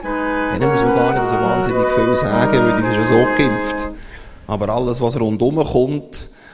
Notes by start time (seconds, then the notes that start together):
0.00 G#3 D#4 B4 G#5
0.58 A#3 C#4 C#5 F#5
0.86 B4
1.13 G#3 F#4 A#4
1.42 F#3
1.68 B3 B4 D#5
2.27 G3 D#4 A#4
2.81 G#3 G#4 C5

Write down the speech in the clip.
Denen muss man gar nicht so wahnsinnig viel sagen, weil die sind schon so geimpft. Aber alles, was rundherum kommt,